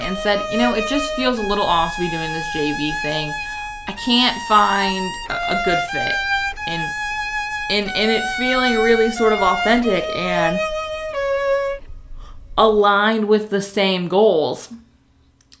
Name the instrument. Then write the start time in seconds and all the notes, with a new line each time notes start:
violin
0.00 D#5
1.36 G#5
3.96 A#5
5.29 F5
5.87 G5
6.56 G#5
7.85 F#5
9.15 F5
9.83 D#5
11.13 C#5